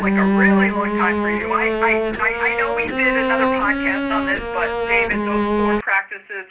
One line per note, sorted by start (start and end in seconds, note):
0.00 0.69 G3
0.69 1.41 G#3
1.41 2.14 A3
2.15 2.88 A#3
2.90 3.62 C4
3.62 4.35 C#4
4.38 5.11 A#3
5.12 5.81 G#3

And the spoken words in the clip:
like a really long time for you. I, I, I, I know we did another podcast on this, but David, those four practices